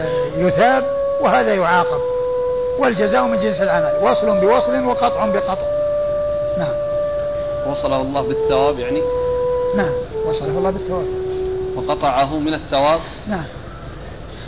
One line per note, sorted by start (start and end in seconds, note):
0.00 0.29 B4
0.29 1.59 C#5
1.64 2.93 B4
2.93 3.57 C#5
3.57 4.87 D5
4.87 5.53 C#5
5.53 8.14 D5
8.15 8.77 A4
8.77 10.07 B4
10.11 10.41 A4
10.41 10.74 G4
10.75 12.05 F#4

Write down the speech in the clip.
يثاب وهذا يعاقب. والجزاء من جنس العمل وصل بوصل وقطع بقطع. نعم. وصله الله بالثواب يعني؟ نعم وصله الله بالثواب. وقطعه من الثواب؟ نعم.